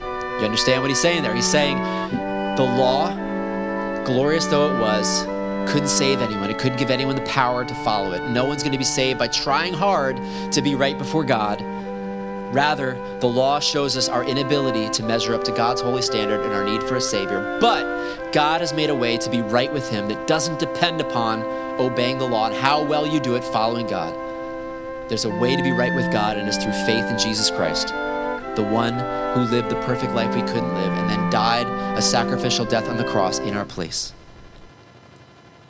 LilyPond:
<<
  \new Staff \with { instrumentName = "oboe" } { \time 4/4 \tempo 4 = 57 d''4. cis''8 b'4 a'4 | d''4 e''2 fis''4~ | fis''4 g''2.~ | g''2.~ g''16 e''8.~ |
e''16 f''4 g''2~ g''8.~ | g''1 | a''4 g''4 f''4 e''4~ | e''4 d''2 c''4 | }
  \new Staff \with { instrumentName = "flute" } { \time 4/4 b'4 a'4 g'4 e'4 | a'4 b'4 a'2~ | a'4 ais'2~ ais'16 b'8.~ | b'4~ b'16 c''4 d''4 c''8.~ |
c''8. b'8 c''2~ c''8.~ | c''1~ | c''4. b'8 a'4 g'4 | a'2 g'8 f'8 e'4 | }
  \new Staff \with { instrumentName = "horn" } { \time 4/4 fis'4. e'8 d'4 cis'4 | d'2 cis'4 d'4~ | d'1~ | d'4~ d'16 e'4 g'4.~ g'16~ |
g'16 f'4 e'2~ e'8.~ | e'1 | f'8 e'8 d'4 c'8 d'8 e'8 d'8 | c'2 b4 g4 | }
  \new Staff \with { instrumentName = "cello" } { \time 4/4 b4 fis4 g2 | fis4 g4 a4 d4~ | d4 g2.~ | g4~ g16 c'4 b4 c'8.~ |
c'16 d'4 e'4 c'4.~ c'16~ | c'1 | f4 g4 a8 b8 c'8 b8 | a8 g8 f4 g4 c4 | }
>>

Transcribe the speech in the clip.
You understand what he's saying there? He's saying the law, glorious though it was, couldn't save anyone. It couldn't give anyone the power to follow it. No one's going to be saved by trying hard to be right before God. Rather, the law shows us our inability to measure up to God's holy standard and our need for a Savior. But God has made a way to be right with Him that doesn't depend upon obeying the law and how well you do it following God. There's a way to be right with God, and it's through faith in Jesus Christ, the one who lived the perfect life we couldn't live and then died a sacrificial death on the cross in our place.